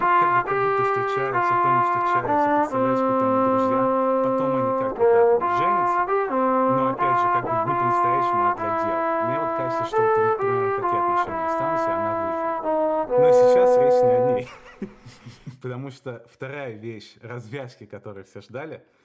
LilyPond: \new Staff \with { instrumentName = "trombone" } { \time 4/4 \tempo 4 = 133 f'4 g'2 f'4~ | f'4 d'4 c'2~ | c'2. ais4 | f'4. g'8 c'4. f'8~ |
f'8 e'8 f'2 e'4~ | e'2 a'4 g'4 | f'4 e'2. | dis'4 b2. | }